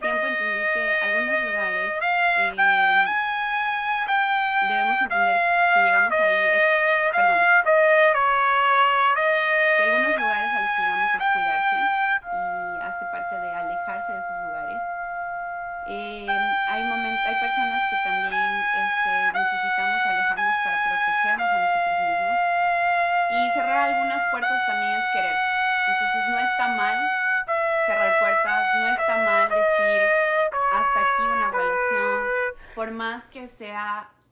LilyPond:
\new Staff \with { instrumentName = "trumpet" } { \time 4/4 \tempo 4 = 59 dis''2 f''8 g''8 gis''4 | g''4 f''4 dis''4 f''8 dis''8 | cis''4 dis''4 gis''4 g''4 | f''1 |
g''2 gis''4 fis''4 | gis''4 f''2. | fis''2. e''4 | fis''8 e''8 dis''4 cis''4 b'4 | }